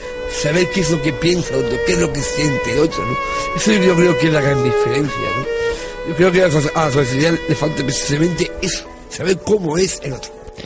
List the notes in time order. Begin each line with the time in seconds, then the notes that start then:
0.00 B4
1.45 A#4
2.17 B4
2.90 C#5
3.61 B4
4.32 G#4
5.07 C#5
5.44 A#4
5.77 B4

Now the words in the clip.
saber qué es lo que piensa otro, qué es lo que siente el otro, ¿no? Eso yo creo que es la gran diferencia, ¿no? Yo creo que a la sociedad le falta precisamente eso, saber cómo es el otro.